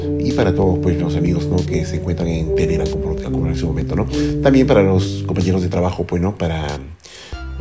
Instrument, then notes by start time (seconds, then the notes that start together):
tuba
0.00 D3
1.67 F#3
2.45 G3
3.27 C3
4.09 D3
4.93 G2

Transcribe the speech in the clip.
y para todos pues, los amigos ¿no? que se encuentran en Telegram como, como en ese momento. ¿no? También para los compañeros de trabajo, pues, ¿no? para,